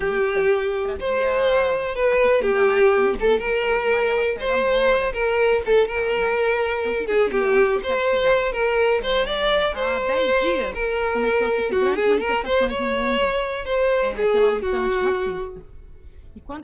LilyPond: \new Staff \with { instrumentName = "violin" } { \time 4/4 \tempo 4 = 123 g'2 c''2 | b'4 g'4. a'8 ais'4~ | ais'4 c''4. ais'4 a'8 | ais'2~ ais'8 gis'8 g'4 |
c''4. ais'4 c''8 d''4 | c''2 ais'2 | fis'8 gis'8 ais'8 c''8 cis''2 | c''4 gis'4 fis'2 | }